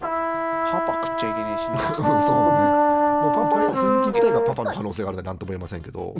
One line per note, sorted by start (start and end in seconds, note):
0.02 2.02 E4
2.02 3.73 D4
3.73 4.12 C4
4.12 4.52 A#3